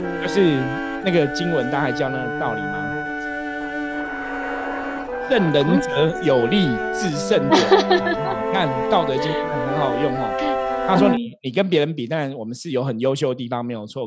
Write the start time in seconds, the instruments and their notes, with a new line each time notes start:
0.00 cello C#4 E4, flute A#4, clarinet G5
0.49 flute A4
1.01 cello D4, clarinet F#5
2.04 cello D3
3.06 cello D4
4.06 cello C#4
5.06 cello B3, flute B4, clarinet G5
6.08 cello A3, flute F#4, clarinet F#5
7.10 cello G3, flute B4, clarinet E5
8.13 cello A3 C4, flute A4
9.13 cello B3 D4, clarinet D5
9.65 flute G4
10.12 cello C4, clarinet E5
10.67 cello B3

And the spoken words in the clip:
就是那个经文，大家还叫那个道理吗？胜人者有力，制胜者强。你看道德经很好用哦。他说：“你你跟别人比，当然我们是有很优秀的地方，没有错。